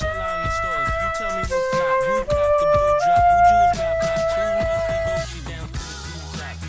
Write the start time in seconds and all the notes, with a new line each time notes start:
0.00 E5
1.49 C5
2.26 D5
3.00 F5
3.76 E5